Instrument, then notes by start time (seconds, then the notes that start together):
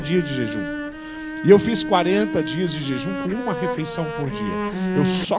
cello
0.00 D4
0.92 D#4
2.82 C#4
3.32 B3
3.77 A#3
4.29 G#3
4.72 F#3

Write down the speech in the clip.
dias de jejum. E eu fiz 40 dias de jejum com uma refeição por dia. Eu só